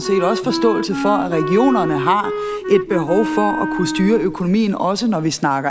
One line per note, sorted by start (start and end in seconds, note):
0.00 0.44 F#4
0.44 0.87 E4
0.87 1.28 C#4
1.28 2.16 F#4
2.20 2.61 G#4
2.61 2.83 F#4
2.86 3.04 E4
3.04 4.37 D#4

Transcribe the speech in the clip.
set også forståelse for, at regionerne har et behov for at kunne styre økonomien, også når vi snakker